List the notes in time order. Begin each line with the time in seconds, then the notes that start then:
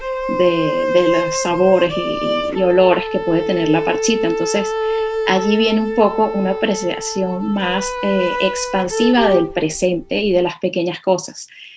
0.00 C5
1.89 D5
2.54 A4
7.58 B4
8.89 A4
9.16 G4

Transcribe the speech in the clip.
de, los sabores y, olores que puede tener la parchita. Entonces, allí viene un poco una apreciación más expansiva del presente y de las pequeñas cosas.